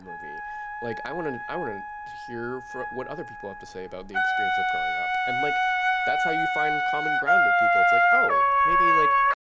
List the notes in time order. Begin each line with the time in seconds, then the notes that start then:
0.00 G#5
4.14 F#5
7.26 F5
8.29 C#5